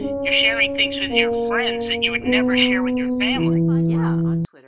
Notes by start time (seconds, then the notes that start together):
0.00 C#4
1.09 A#3
2.25 B3
3.34 E3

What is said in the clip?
you're sharing things with your friends that you would never that. share with your You family can find Yeah. On Twitter.